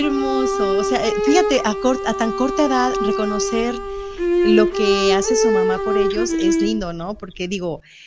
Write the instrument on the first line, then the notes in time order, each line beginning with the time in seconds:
viola
0.00 G4
1.02 G#4
1.56 G4
4.18 F4
4.72 G4
5.23 A4
5.75 G4
6.15 F4
6.28 E4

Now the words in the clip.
hermoso. O sea, eh, fíjate, a, a tan corta edad, reconocer lo que hace su mamá por ellos es lindo, ¿no? Porque digo,